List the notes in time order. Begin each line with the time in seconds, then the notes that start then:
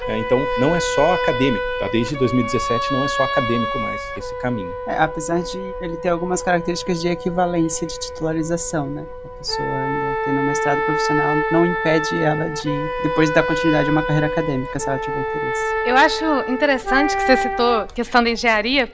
0.00 B4
2.13 C#5
4.19 B4
9.47 A4
12.65 B4
14.78 A4
16.84 G4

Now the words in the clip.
É, então, não é só acadêmico, tá? Desde 2017 não é só acadêmico mais esse caminho. É, apesar de ele ter algumas características de equivalência de titularização, né? A pessoa ainda tendo um mestrado profissional não impede ela de depois dar continuidade a uma carreira acadêmica, se ela tiver interesse. Eu acho interessante que você citou questão da engenharia.